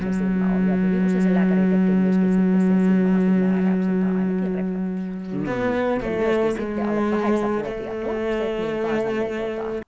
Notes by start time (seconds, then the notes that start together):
0.00 F#3
5.46 B3
6.00 A3
6.59 G#3
7.64 A3